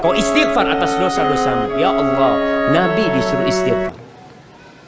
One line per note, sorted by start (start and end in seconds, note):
0.00 1.14 C#4
0.00 0.56 G#4
0.00 0.58 C#5
0.00 0.56 E5
0.56 1.11 A4
0.56 1.68 D#5
0.56 1.67 F#5
1.12 1.69 C4
1.12 2.78 G#4
1.68 2.80 C#4
1.68 3.89 C#5
1.68 2.25 E5
2.25 2.81 D#5
2.80 3.89 F#3
2.80 3.35 A4
2.80 3.89 E5
3.35 3.89 F#4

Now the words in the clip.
Kau istighfar atas dosa-dosamu. Ya Allah, Nabi disuruh istighfar.